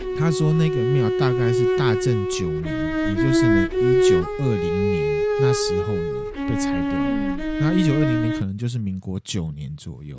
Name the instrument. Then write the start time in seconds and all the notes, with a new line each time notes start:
viola
0.00 F#4
2.64 D#4
3.15 E4
3.71 F#4
4.22 G#4
6.35 C#4
7.38 D#4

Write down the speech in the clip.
他说那个庙大概是大正九年，也就是呢一九二零年那时候呢被拆掉了。嗯，那一九二零年可能就是民国九年左右。